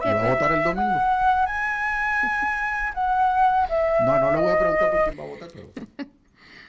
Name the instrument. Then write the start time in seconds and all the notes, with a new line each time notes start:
flute
0.00 E5
0.75 F#5
1.46 G#5
2.94 F#5
3.69 E5
4.36 D#5